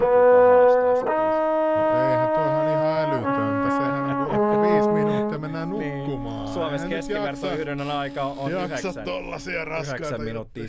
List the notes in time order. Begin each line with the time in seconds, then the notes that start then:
0.00 B3
1.07 D#4
3.21 C#4
4.31 G#3
5.36 C#4